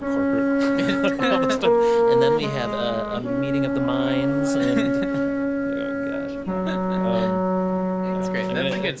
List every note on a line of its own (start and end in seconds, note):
0.00 1.18 C#4
1.18 1.58 C4
1.62 2.40 A#3
2.40 3.21 G#3
3.22 6.45 C#4
6.45 8.89 F#3